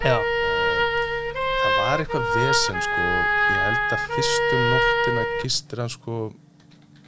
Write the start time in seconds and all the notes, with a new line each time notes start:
0.00 A#4
1.34 C5
2.08 A#4
2.72 G#4
4.08 A#4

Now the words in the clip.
Eh, það var eitthvað vesen sko, ég held að fyrstu nóttina gistir hann sko